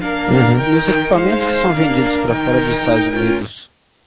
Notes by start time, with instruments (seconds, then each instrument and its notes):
0.00 cello A#3, viola D4, violin A#4 F5
0.57 cello D#3, viola D#4, violin G5
1.13 cello G#3, violin C5 F5
1.71 cello A#3, viola D4, violin A#4
2.27 cello D#3, viola D#4, violin G5
2.84 cello D#4
3.14 cello C#4, viola F4